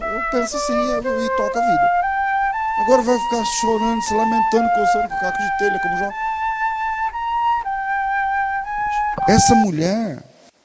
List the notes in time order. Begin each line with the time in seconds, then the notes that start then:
0.00 E5
0.51 D5
1.03 C5
1.54 F5
2.02 G5
2.52 A5
3.06 A#5
4.06 A5
4.56 F5
5.09 G5
6.08 A5
7.12 A#5
7.63 G5
8.64 G#5
9.18 G5